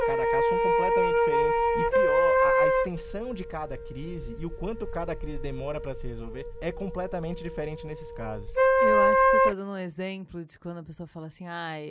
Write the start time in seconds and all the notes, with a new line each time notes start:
0.00 A#4
1.91 C5
2.86 A#4
8.56 C5